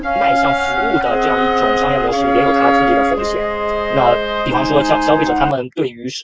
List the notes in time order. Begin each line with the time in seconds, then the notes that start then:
0.00 C#4 F5
0.55 F#5
1.04 C4 G#4 D#5
2.10 C#4 C#5 F5
3.16 G#3 C5 D#5
4.46 D#4 G#5
5.27 F#5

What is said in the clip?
迈向服务的这样一种商业模式也有它自己的风险。那比方说消消费者他们对于